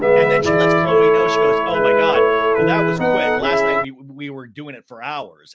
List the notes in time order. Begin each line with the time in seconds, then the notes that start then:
0.00 G#3 B3 B4 E5
0.39 E3 E4 G#4
0.45 D5
0.84 A3 A4 C#5
1.68 G#3 B4
2.12 A3 C#5
2.34 A4
2.54 E3 B4
2.74 G#4
2.98 B3 D#4 B4 F#5
3.23 A4
3.40 C#4 E4 G#4 E5